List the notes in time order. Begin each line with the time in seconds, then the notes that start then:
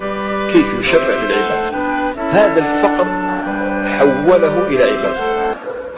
0.00 G3 G4 B4 D5
0.85 C4 C5 E5
1.28 A3 A4 F#5
1.70 B3 D4 B4 G5
2.15 C#4 E4 A4 E5
2.57 D4 F#5
2.99 F#3 A5
3.41 G3 B4 G5
4.28 G4 D5
4.72 C4 C5 E5
5.15 A3 A4 F#5